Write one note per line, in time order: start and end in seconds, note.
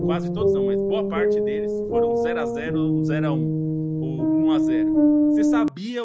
0.00 0.38 F3
0.39 1.13 G3
1.13 1.88 G#3
1.91 2.66 A#3
2.66 4.18 D#3
4.18 4.94 D#4
4.94 5.68 D4